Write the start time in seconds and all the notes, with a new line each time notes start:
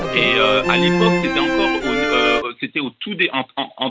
0.00 C3 G4 C5 D#5
0.62 F3 F4 A5
1.21 C4 E4 G5
1.80 D4 A4 D5 F5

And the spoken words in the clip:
Et euh, à l'époque, c'était encore, au, euh, c'était au tout dé, en, en- en